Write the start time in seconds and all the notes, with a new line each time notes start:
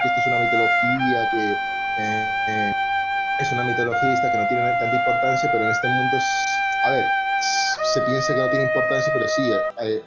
0.00 F5
0.99 G5
3.91 F5
5.82 G5
7.77 D#5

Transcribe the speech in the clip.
que esto es una mitología, que eh, eh, es una mitologista que no tiene tanta importancia, pero en este mundo, a ver, se piensa que no tiene importancia, pero sí, eh,